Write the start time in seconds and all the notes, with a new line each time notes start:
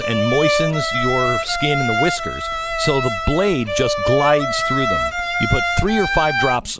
0.00 D5
0.72 E5
1.47 F5
2.18 E5
3.67 D5
4.39 E5
5.11 F5
5.87 G5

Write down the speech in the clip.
and moistens your skin and the whiskers so the blade just glides through them. You put three or five drops